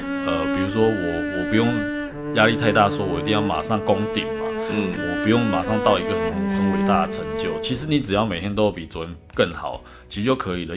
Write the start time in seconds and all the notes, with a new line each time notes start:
0.00 C#4
0.69 D4
2.11 D3
3.52 A3
4.95 D4
5.30 C#4
5.63 B3
5.97 A3
6.32 G3
7.05 A3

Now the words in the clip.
呃，比如说我我不用。压力太大，说我一定要马上攻顶嘛，嗯，我不用马上到一个什么很伟大的成就。其实你只要每天都比昨天更好，其实就可以了。